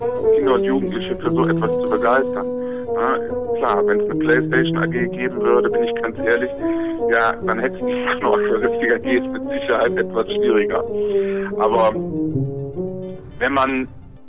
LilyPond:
\new Staff \with { instrumentName = "tuba" } { \time 4/4 \tempo 4 = 146 b8 a8 g4 fis4 e4 | b2. ais4 | b8 ais8 gis4 dis4 e4 | fis4 gis4 ais4 cis'4 |
e'4 ais4 fis4 b4 | gis4 ais4 c'4 cis'4 | fis4 gis4 ais8 gis8 g4 | gis8 fis8 f8 dis8 cis4 fis4 | }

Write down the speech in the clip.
Kinder und Jugendliche für so etwas zu begeistern. Ja, klar, wenn es eine Playstation AG geben würde, bin ich ganz ehrlich, ja, dann hätte die Aquaristik AG mit Sicherheit etwas schwieriger. Aber wenn man